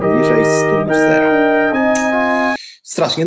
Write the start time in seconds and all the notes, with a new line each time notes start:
0.00 D#3 G4 A#4 D#5
0.85 D#4 A#4 D#5 G5
1.29 D4
1.71 C4 D#4 G#5
2.11 F4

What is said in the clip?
bliżej 100 niż zera. Strasznie